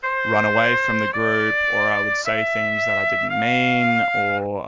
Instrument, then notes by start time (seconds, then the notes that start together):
trumpet
0.03 C5
1.13 D5
2.25 E5
3.29 F5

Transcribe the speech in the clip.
run away from the group or I would say things that I didn't mean or